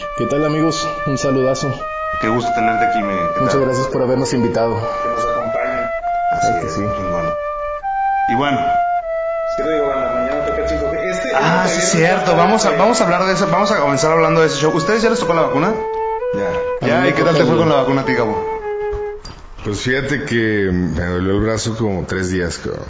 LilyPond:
\new Staff \with { instrumentName = "flute" } { \time 4/4 \tempo 4 = 100 d''2. dis''4 | f''4 d''4 c''8 ais'4. | d''4 e''4 f''4 d''4~ | d''4 g''4 f''4 e''4~ |
e''1 | fis''4 e''4 d''4 e''8 d''8 | cis''4 b'4 a'4 b'4 | cis''4 b'4 a'4 gis'4 | }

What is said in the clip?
¿Qué tal amigos? Un saludazo. Qué gusto tenerte aquí, Miguel. ¿Qué Muchas tal? gracias por habernos invitado. que nos acompañen. Así Claro que es, sí. chingón. Y bueno, ¿Qué te digo, banda? Mañana toca el 5G. Este, ah, este sí, viernes cierto. Vamos a, vamos a hablar de eso. Vamos a comenzar hablando de ese show. ¿Ustedes ya les tocó la vacuna? Ya. Ya, ¿y qué tal te fue con la vacuna a ti, Gabo? Pues fíjate que me dolió el brazo como tres días, cabrón.